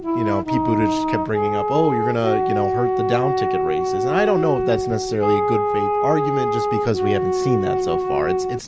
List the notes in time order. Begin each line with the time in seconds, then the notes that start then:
0.00 E4
0.42 D#4
1.29 G#4
2.17 F#4
5.16 G#4
6.89 F#4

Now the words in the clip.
you know, Pete Buttigieg kept bringing up, oh, you're gonna, you know, hurt the down ticket races, and I don't know if that's necessarily a good faith argument just because we haven't seen that so far. It's it's